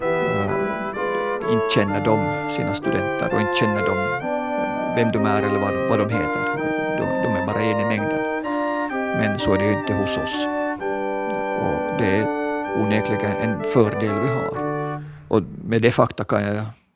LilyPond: <<
  \new Staff \with { instrumentName = "trumpet" } { \time 4/4 \tempo 4 = 128 e''4 b'4 d''4 cis''4 | f''2 g''4 a''4 | f''4 g''2 dis''4~ | dis''4 f''4 g''4 a''4 |
ais''4 g''4 ais''4 g''4 | ais''4 a''2 g''4~ | g''2 fis''4 g''4~ | g''4 e''8 d''8 e''4 d''4 | }
  \new Staff \with { instrumentName = "horn" } { \time 4/4 g'2 b'4 a'4~ | a'2 c''2~ | c''4 d''4 dis''4 g'4 | c''4 ais'2 c''4 |
d''4 ais'4 d''4 dis''4 | d''4 dis''4 d''4 b'4~ | b'2 a'4 b'4~ | b'4 a'2. | }
  \new Staff \with { instrumentName = "trombone" } { \time 4/4 b4 e'4 f'4 e'4 | d'2 g'4 f'4~ | f'4 d'2 dis'8 f'8 | g'4 f'4 dis'2 |
f'4 dis'4 f'4 g'4~ | g'2 fis'4 d'4~ | d'1~ | d'4. cis'16 b16 cis'4 fis'4 | }
  \new Staff \with { instrumentName = "tuba" } { \time 4/4 e8 fis8 g4 gis4 a4 | d4 d'4 e'4 f'4 | a4 b2 c'4~ | c'4 d'4 dis'4 c'4 |
ais4 dis'4 d'4 c'4 | d'4 c'4 d'4 g4~ | g4 b8 c'8 d'4 g4~ | g4 a2 d4 | }
>>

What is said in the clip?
äh, inte känner dem, sina studenter och inte känner dem, eh, vem de är eller vad de, vad de heter. De, de är bara en i mängden. Men så är det ju inte hos oss. Och det är onekligen en fördel vi har. Och med det fakta kan jag